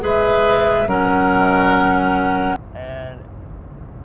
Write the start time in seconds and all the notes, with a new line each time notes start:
0.00 G#3 G#4 B4 E5
0.86 F#3 C#4 A#4 F#5